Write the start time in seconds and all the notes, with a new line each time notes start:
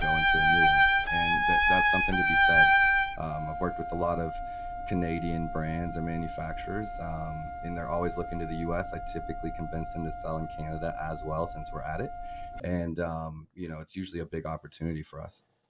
0.00 G5
1.06 G#5
2.11 G5
3.15 F5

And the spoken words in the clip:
go into a new one, and that, that's something to be said. Um, I've worked with a lot of Canadian brands and manufacturers, um, and they're always looking to the U.S. I typically convince them to sell in Canada as well, since we're at it, and um, you know it's usually a big opportunity for us.